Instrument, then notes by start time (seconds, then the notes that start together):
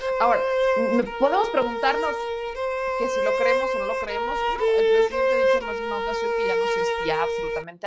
violin
0.00 C5
1.05 A#4
2.54 C5
4.07 A#4
4.59 A4
5.10 C5
5.60 A#4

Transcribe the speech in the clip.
ahora, podemos preguntarnos que si lo creemos o no lo creemos. No, el presidente ha dicho más de una ocasión que ya no se espía absolutamente